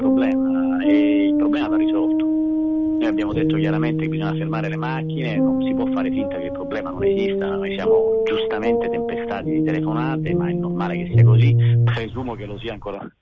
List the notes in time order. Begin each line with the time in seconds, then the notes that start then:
0.00 C4
0.82 D4
1.63 D#4
3.33 D#3
5.34 C4
6.16 C#4
6.98 G3
7.83 A3
8.62 A#3
9.42 D#3
10.27 F3
11.12 A#2